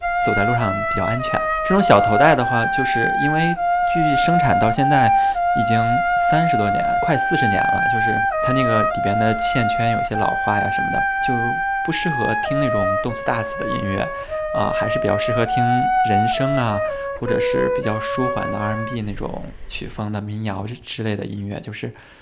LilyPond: \new Staff \with { instrumentName = "flute" } { \time 4/4 \tempo 4 = 101 f''4 e''4 dis''4 f''4 | g''2 f''2 | g''4 f''2. | g''2 dis''4 f''4~ |
f''4 g''2. | gis''4 dis''4 cis''2 | dis''2 fis''4. e''8 | dis''8 cis''8 b'4 cis''2 | }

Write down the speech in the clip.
走在路上比较安全。这种小头戴的话，就是因为据生产到现在。已经三十多年，快四十年了。就是它那个里边的线圈有些老化呀什么的，就不适合听那种动次大次的音乐啊、还是比较适合听人声啊，或者是比较舒缓的 R&B 那种曲风的民谣之之类的音乐，就是